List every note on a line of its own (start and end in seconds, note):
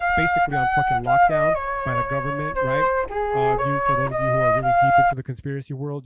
0.00 0.49 F5
0.50 1.01 F#5
1.06 1.29 F5
1.29 1.54 D#5
1.54 2.55 C#5
2.55 3.06 C5
3.09 3.58 G#4
3.58 4.09 C#5
4.10 4.61 D#5
4.62 5.13 F5